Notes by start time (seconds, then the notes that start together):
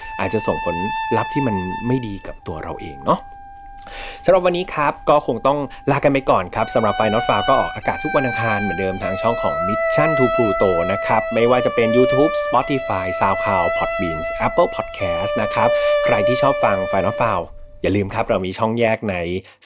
0.00 A5
2.38 G5
6.58 F#5
7.82 G5
9.01 E5
11.38 D5
12.61 E5
14.99 D5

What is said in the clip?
อาจจะส่งผลลัพธ์ที่มันไม่ดีกับตัวเราเองเนาะสำหรับวันนี้ครับ ก็คงต้อง ลากันไปก่อนครับสำหรับไฟนอตฟาวก็ออกอากาศทุกวันอังคารเหมือนเดิมทางช่องของ Mission to Pluto นะครับ ไม่ว่าจะเป็น YouTube Spotify SoundCloud Podbeans Apple Podcast นะครับ ใครที่ชอบฟังไฟนอตฟาวอย่าลืมครับ เรามีช่องแยกใน